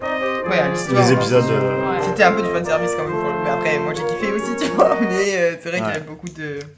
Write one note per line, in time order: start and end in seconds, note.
0.00 0.43 C4
0.00 0.21 D#4
0.00 0.20 D5
0.00 0.43 D#5
0.20 0.42 G4
0.20 0.85 C5
0.43 0.88 F3
0.43 0.85 G#4
0.43 1.30 D5
0.85 1.33 G3
0.85 1.07 G4
0.85 1.31 B4
1.09 1.30 F4
1.30 1.74 C3
1.30 1.96 D#4
1.30 2.19 G4
1.30 2.18 C5
1.74 1.96 C4
1.96 2.18 A#3
1.96 2.18 D4
2.18 2.61 A3
2.18 2.62 C4
2.18 4.39 F4
2.18 2.40 F5
2.42 2.64 D#5
2.62 3.06 A#3
2.62 3.05 A#3
2.62 3.07 D5
3.05 3.93 F3
3.05 3.97 A3
3.05 3.94 C5
3.94 4.16 A#3
3.94 4.19 A#3
3.94 4.81 C#5
4.19 4.40 G#3
4.19 4.37 C4
4.37 4.61 F#3
4.37 4.81 C#4
4.37 5.25 A#4
4.63 4.81 F3
4.81 5.24 F#3
4.81 5.25 F#4
4.81 5.25 D#5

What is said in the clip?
Ouais, à l'histoire. Des hein, épisodes. euh, Ouais. C'était un peu du fanservice quand même. Pour le... Mais après, moi j'ai kiffé aussi, tu vois. Mais euh, c'est vrai qu'il y avait beaucoup de.